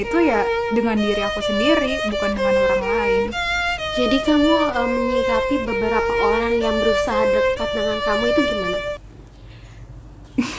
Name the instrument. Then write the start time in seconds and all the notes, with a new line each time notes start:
violin
0.02 A#4
0.96 D#5
1.40 D5
1.87 D#5
2.11 D5
2.36 C5
2.81 A#4
3.32 F5
3.78 D#5
4.25 D5
4.73 C5
5.66 A#4
6.60 D5
7.10 C5
7.56 D5